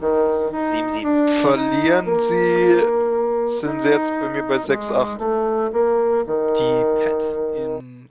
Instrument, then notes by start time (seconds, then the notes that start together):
bassoon
0.00 D#3
0.51 D#4
1.02 D4
1.54 D#4
2.05 A#3
3.65 D#4
4.68 G#3
5.18 A3
5.72 A#3
6.26 D#3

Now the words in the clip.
7-7. Verlieren sie, sind sie jetzt bei mir bei 6-8. Die Pets in